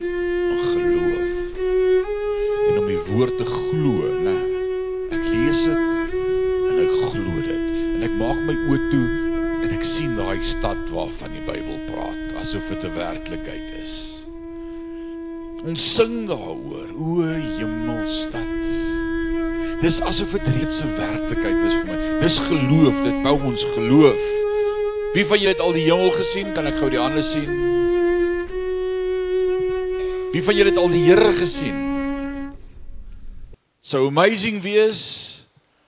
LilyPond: \new Staff \with { instrumentName = "viola" } { \time 4/4 \tempo 4 = 59 f'4. fis'8 gis'4 fis'4~ | fis'4 e'4 fis'4 e'4~ | e'2. dis'4~ | dis'2 e'2~ |
e'4 dis'4 e'2 | dis'4 e'8 dis'8 cis'4 gis'4~ | gis'4 ais'4 dis'4 f'4 | fis'2 f'4 cis'4 | }